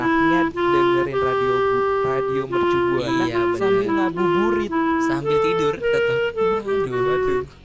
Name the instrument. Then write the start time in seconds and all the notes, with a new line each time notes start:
clarinet
0.00 E4
0.53 F4
1.10 G4
2.48 F4
3.03 E4
3.31 F4
3.57 G4
3.84 E4
4.13 F4
4.67 E4
5.21 A4
5.79 A#4
6.34 A4
6.64 G4
6.88 F#4